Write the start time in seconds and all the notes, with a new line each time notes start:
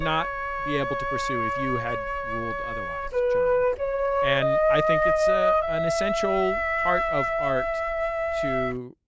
0.00 C#5
3.12 B4
3.77 C#5
4.39 D#5
5.61 E5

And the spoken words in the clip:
not be able to pursue if you had ruled otherwise john. And i think it's a, an essential part of art to